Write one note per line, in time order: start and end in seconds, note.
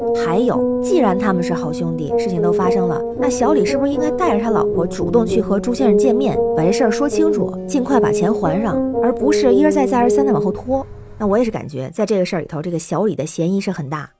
0.00 0.53 A#3
0.53 2.09 B3
2.09 2.35 A#3
2.35 2.62 G#3
2.63 3.16 A#3
3.18 3.41 B3
3.41 3.67 G#3
3.67 3.93 C#4
3.94 4.21 B3
4.22 4.46 A#3
4.46 4.72 G#3
4.73 5.00 F#3
5.00 5.27 F3
5.28 5.78 F#3
5.78 6.31 G#3
6.33 7.11 A#3
7.11 7.36 G#3
7.36 7.89 F#3
7.89 8.41 G#3
8.43 8.69 C#4
8.70 8.93 C4
8.93 9.20 A#3
9.20 9.46 G#3
9.46 9.99 G3
10.00 10.52 G#3